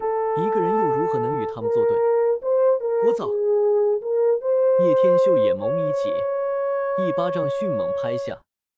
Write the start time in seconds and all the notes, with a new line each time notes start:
0.00 A4
1.61 A#4
2.41 C5
2.80 A#4
3.21 G#4
4.01 A#4
4.41 C5
5.58 C#5